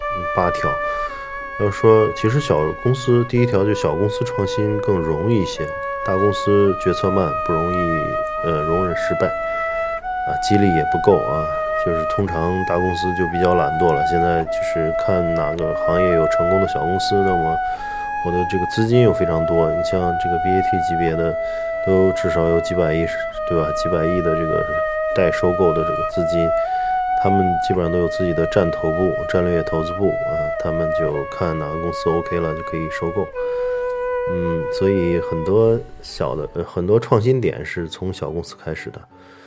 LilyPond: \new Staff \with { instrumentName = "flute" } { \time 4/4 \tempo 4 = 54 d''4 cis''2 b'4~ | b'4 cis''4 dis''2 | e''4 fis''4 dis''4 gis''4 | fis''4 e''4 dis''8 e''8 fis''4 |
gis''4 e''4 fis''4 e''4~ | e''4 dis''2~ dis''8 e''8 | fis''4 dis''2 e''8 dis''8 | cis''2 b'2 | }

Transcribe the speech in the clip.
八条。他说，其实小公司第一条就小公司创新更容易一些，大公司决策慢，不容易呃容忍失败，啊，激励也不够啊。就是通常大公司就比较懒惰了。现在就是看哪个行业有成功的小公司，那么我的这个资金又非常多。你像这个 BAT 级别的，都至少有几百亿，对吧？几百亿的这个待收购的这个资金，他们基本上都有自己的战投部、战略投资部啊，他们就看哪个公司 OK 了就可以收购。嗯，所以很多小的很多创新点是从小公司开始的。